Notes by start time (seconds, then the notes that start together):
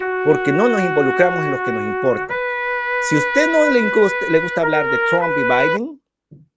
0.00 F#4
2.29 B4
4.62 A#4
5.20 B4